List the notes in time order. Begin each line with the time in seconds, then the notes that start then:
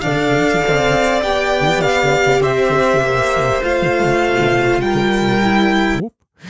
0.00 D4 A4 D5 F5
0.67 C4
1.22 B3 G4 G5
1.81 F5
2.41 C4 C5 E5
3.01 A#3
3.62 A3 F4 F5
4.80 G3 A#4 G5
5.42 E4